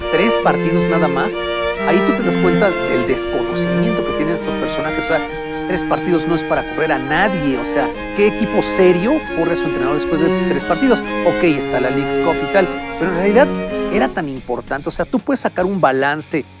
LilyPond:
<<
  \new Staff \with { instrumentName = "violin" } { \time 4/4 \tempo 4 = 136 d''4 c''2 d''4 | e''4 f''2 d''4~ | d''2 dis''4 f''4 | g''1~ |
g''2 gis''2~ | gis''2. ais''4 | fis''4 gis''8 fis''8 f''2~ | f''2 dis''2 | }
  \new Staff \with { instrumentName = "violin" } { \time 4/4 ais'4 a'2 ais'4~ | ais'4 a'4 c''4 ais'4~ | ais'1~ | ais'1 |
c''4 ais'4 c''2~ | c''4 cis''2.~ | cis''4 c''4 gis'2~ | gis'4 ais'2 gis'8 fis'8 | }
  \new Staff \with { instrumentName = "viola" } { \time 4/4 f'1 | g'4 c'4 f'2~ | f'2 dis'4. d'8 | dis'1~ |
dis'4 d'4 dis'2~ | dis'4 f'2 fis'8 f'8 | dis'8 cis'8 dis'4 cis'2~ | cis'2. c'4 | }
  \new Staff \with { instrumentName = "cello" } { \time 4/4 ais4 f2 ais4 | g4 f4 a4 ais4 | f4 gis4 g8 dis8 ais4 | dis2. dis'4 |
c'4 ais4 gis2~ | gis4 cis'2 fis4 | gis2 cis2 | cis'8 c'8 ais8 gis8 fis4 gis4 | }
>>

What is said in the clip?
tres partidos nada más, ahí tú te das cuenta del desconocimiento que tienen estos personajes. O sea, tres partidos no es para correr a nadie. O sea, ¿qué equipo serio corre a su entrenador después de tres partidos? Ok, está la League's Cup y tal, pero en realidad era tan importante. O sea, tú puedes sacar un balance